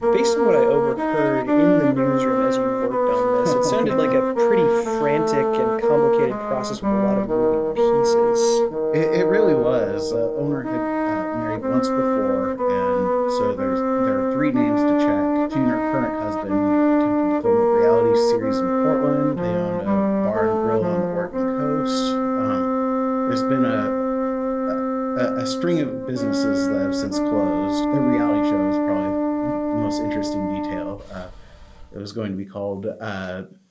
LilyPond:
\new Staff \with { instrumentName = "bassoon" } { \time 4/4 \tempo 4 = 62 ais4 dis'8 d'8 c'4 b4 | c'8 ais8 a4 ais8 gis8 g8 dis8 | ais4 dis2 dis'4 | c'4 b4 c'4 d'4 |
dis'4 d'4 ais4 c'4 | f8 g8 a8 f8 c'2~ | c'2. cis'4 | d'1 | }